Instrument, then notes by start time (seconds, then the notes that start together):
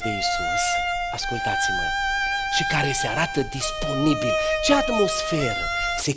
violin
0.00 F5
1.20 G5
3.60 D#5
5.39 F5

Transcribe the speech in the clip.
de Isus. Ascultați-mă. Și care se arată disponibil. Ce atmosferă se